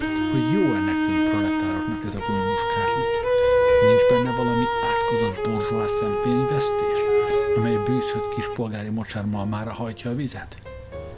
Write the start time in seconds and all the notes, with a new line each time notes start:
0.00 D#4
2.19 A#4
3.23 B4
4.25 A#4
5.36 G#4